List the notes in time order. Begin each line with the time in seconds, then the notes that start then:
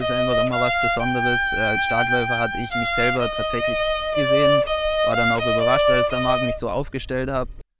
0.00 D#5
0.52 F5
0.99 G5
2.70 F5
3.19 D#5
4.14 D5
4.66 D#5
5.13 F5
5.38 D#5
5.60 D5
6.10 D#5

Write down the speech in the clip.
ist einfach immer was Besonderes. Äh, als Startläufer hatte ich mich selber tatsächlich noch nie gesehen. War dann auch überrascht, als der Marc mich so aufgestellt hat.